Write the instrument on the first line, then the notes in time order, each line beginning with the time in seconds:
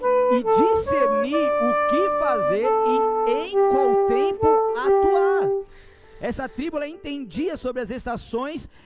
saxophone
0.00 B4
0.41 A4
0.83 C#5
1.31 D5
2.59 A4
3.49 G4
4.36 A4
4.80 G4